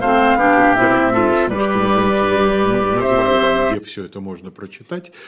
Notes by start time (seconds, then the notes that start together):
0.00 A3 C4 C5 F5
0.35 B3 D4 G4
0.74 C4 E4 E5
1.12 F4 A4
1.48 G3 B4 D5
1.55 G4
2.99 C4 C5 E5